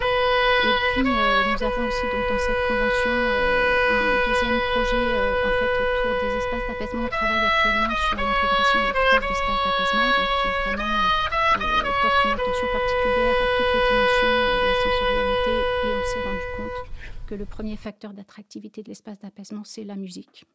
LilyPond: \new Staff \with { instrumentName = "oboe" } { \time 4/4 \tempo 4 = 114 b'2 cis''4 b'4~ | b'1~ | b'1~ | b'4. e''4. dis''8 cis''8~ |
cis''4 c''8 cis''2~ cis''8~ | cis''8 dis''4 e''8 dis''8 cis''4 b'8~ | b'1~ | b'1 | }